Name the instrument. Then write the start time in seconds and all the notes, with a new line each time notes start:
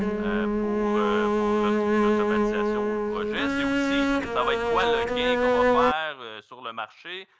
cello
0.00 G#3
3.37 C#4
4.23 A#3
5.08 B3